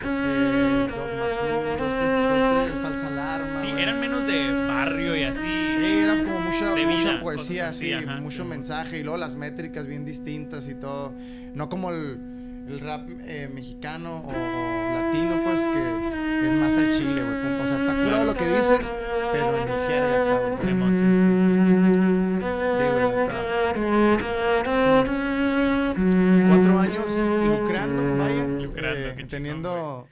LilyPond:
\new Staff \with { instrumentName = "cello" } { \time 4/4 \tempo 4 = 67 cis'4 ais4 c'4 cis'4~ | cis'2 dis'4 e'4 | b1~ | b1 |
e'2 dis'4 cis'4~ | cis'8 b8 ais4 b4 fis4~ | fis4 b4 ais8 gis8 ais8 c'8 | cis'4 fis4 gis4 cis4 | }